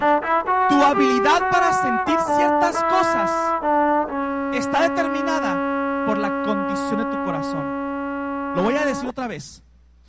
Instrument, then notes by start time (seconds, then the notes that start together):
trombone
0.00 D4
0.22 E4
0.46 F#4
0.92 G4
1.39 F#4
2.07 E4
2.26 D4
2.73 E4
3.62 D4
4.08 C#4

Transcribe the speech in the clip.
tu habilidad para sentir ciertas cosas está determinada por la condición de tu corazón. Lo voy a decir otra vez.